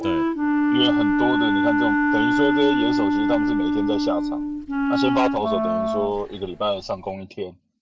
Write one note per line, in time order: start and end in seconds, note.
0.00 0.34 E4
0.34 4.63 D4
4.67 5.39 C#4
5.40 6.11 A3